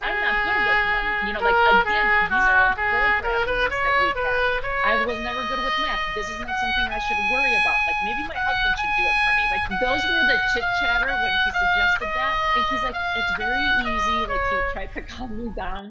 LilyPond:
\new Staff \with { instrumentName = "oboe" } { \time 4/4 \tempo 4 = 130 gis'2. ais'4 | gis'4 fis'4 gis'4 ais'8 b'8 | cis''4 b'4 cis''4 dis''4~ | dis''2 fis''4 gis''4~ |
gis''2 fis''4 gis''4~ | gis''4 fis''2 f''4 | fis''4 f''4 dis''2 | f''4 fis''4 dis''4 cis''4 | }